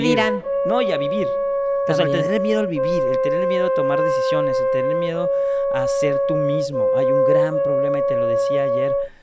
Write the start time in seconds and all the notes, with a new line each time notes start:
0.00 B4
0.42 C#5
2.75 C5
5.13 C#5
6.71 C5
7.49 C#5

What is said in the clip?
qué dirán. No, y a vivir. O sea, el También. tener miedo al vivir, el tener miedo a tomar decisiones, el tener miedo a ser tú mismo. Hay un gran problema, y te lo decía ayer